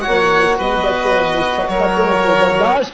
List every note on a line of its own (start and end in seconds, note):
0.00 2.76 F#4
0.00 0.57 C#5
0.00 0.55 F#5
0.06 0.59 A#3
0.57 1.68 B3
0.57 1.67 B4
0.57 1.68 D#5
1.68 2.78 F#3
1.68 2.78 A#4
1.68 2.78 C#5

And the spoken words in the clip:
ان مصیبتوں، مشقتوں کو برداشت